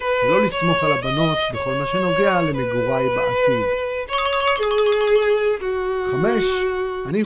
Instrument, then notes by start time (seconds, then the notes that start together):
violin
0.00 B4
0.51 C#5
1.02 D#5
1.53 C#5
2.53 B4
4.08 C#5
4.58 G#4
5.60 F#4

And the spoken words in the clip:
ולא לסמוך על הבנות בכל מה שנוגע למגוריי בעתיד. 5. אני